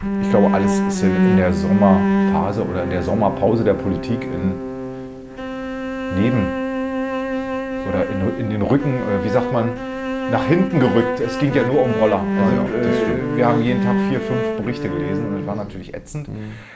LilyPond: \new Staff \with { instrumentName = "cello" } { \time 4/4 \tempo 4 = 123 g2 fis4 g4~ | g4 c2.~ | c2. c'4~ | c'1~ |
c'2 b2 | c'2 b4 c'8 b8 | a4 g4 a4 d4 | g4 a4 d2 | }